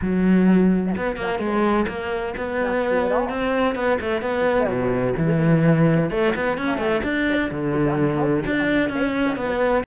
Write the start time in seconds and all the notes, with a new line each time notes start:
0.01 F#3
0.97 B3
1.16 A#3
1.39 G#3
1.87 A#3
2.37 B3
3.29 C4
3.75 B3
4.00 A3
4.21 B3
4.66 B2
5.17 E3
6.10 A3
6.35 B3
6.57 C#4
6.77 A3
7.03 D4
7.50 D3
8.45 D4
8.89 C#4
9.36 B3